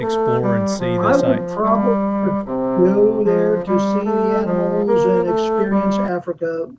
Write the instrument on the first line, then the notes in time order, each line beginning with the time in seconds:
bassoon
0.00 A3
0.41 G3
0.78 F3
1.63 G3
2.45 C3
3.24 F3
3.66 G3
4.04 A3
4.44 F3
4.86 A#3
5.24 A3
5.70 G3